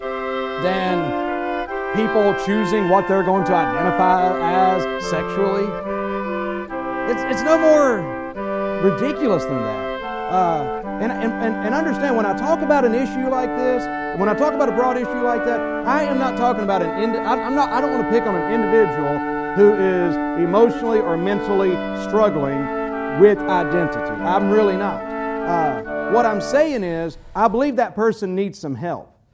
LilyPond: <<
  \new Staff \with { instrumentName = "flute" } { \time 4/4 \tempo 4 = 72 e''4 f''4 g''4 a''4 | g''8 f''8 e''4 d''2 | c''2 d''4 e''4 | fis''4 g''2. |
fis''4 e''4 d''4 e''4~ | e''4 fis''2.~ | fis''2 e''2 | d''4 e''2 d''4 | }
  \new Staff \with { instrumentName = "oboe" } { \time 4/4 c''4. b'8 c''2 | d''4 c''2 b'4 | g'2 b'4 c''4~ | c''4 b'2. |
a'4. g'8 fis'4 b'4 | a'1~ | a'4 b'2 a'8 g'8 | fis'4 b'4 a'8 g'8 fis'4 | }
  \new Staff \with { instrumentName = "clarinet" } { \time 4/4 g'4 f'4 g'4 f'4 | d'4 g'4 a'4 g'8 f'8 | e'2 g'2 | a'4 d'2.~ |
d'4 cis'4 d'2 | cis'4 d'2.~ | d'2. cis'4 | d'2 cis'4 a4 | }
  \new Staff \with { instrumentName = "bassoon" } { \time 4/4 c'4 d'4 e'4 f'4 | b4 c'4 f4 g4 | c2 g4 c'4 | a4 g2. |
d4 a4 b8 a8 g4 | a4 d2. | d'8 cis'8 b8 a8 g4 a4 | d4 g4 a4 d4 | }
>>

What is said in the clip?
than people choosing what they're going to identify as sexually? It's, it's no more ridiculous than that. Uh, and, and, and understand when I talk about an issue like this, when I talk about a broad issue like that, I am not talking about an. Ind- I'm not. I don't want to pick on an individual who is emotionally or mentally struggling with identity. I'm really not. Uh, what I'm saying is, I believe that person needs some help.